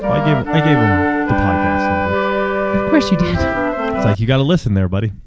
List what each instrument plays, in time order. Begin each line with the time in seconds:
0.00 bassoon G3, clarinet A#3, oboe A#4, flute D5
0.22 flute E5
0.43 clarinet D4, bassoon D4, oboe A4, flute F#5
0.86 bassoon D3
1.26 bassoon G3, oboe B4, flute G5
2.08 clarinet G4, flute D5
3.15 clarinet F4
3.32 bassoon C4, clarinet E4, oboe G4, flute E5
3.52 bassoon B3, clarinet D4
3.71 bassoon A3, clarinet C4, oboe C5
3.94 bassoon G3, oboe B4